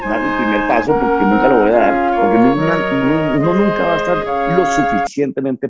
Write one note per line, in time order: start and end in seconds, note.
0.00 0.86 G#3
0.00 0.86 D#4
0.00 0.85 C5
0.00 0.85 G#5
0.86 1.28 A#3
0.86 1.27 C#4
0.86 1.70 A#4
0.86 1.71 F#5
1.27 1.71 C4
1.27 1.70 D#4
1.70 2.15 C#4
1.70 2.54 F4
1.70 2.11 G#4
1.70 2.55 F5
2.11 2.55 A#3
2.11 3.38 C#5
2.55 2.97 F#3
2.55 3.39 A#4
2.55 4.26 D#5
2.98 3.38 D#3
3.38 4.22 G#3
3.38 5.07 G#4
3.38 4.25 C5
4.25 5.07 C#3
4.25 5.07 C#5
4.25 5.07 F5